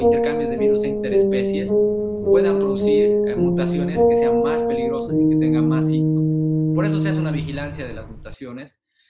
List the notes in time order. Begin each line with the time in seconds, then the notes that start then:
0.00 A#3
0.57 G#3
1.10 G3
1.67 G#3
2.24 G3
2.78 G#3
3.36 F3
3.95 A#3
5.07 D#3